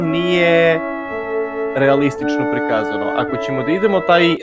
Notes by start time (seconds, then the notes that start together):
0.00 C#4 E4 E5
1.08 A3 A4
2.18 D4 F#5
3.28 C#4 E4 E5
3.85 A#4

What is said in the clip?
nije realistično prikazano. Ako ćemo da idemo taj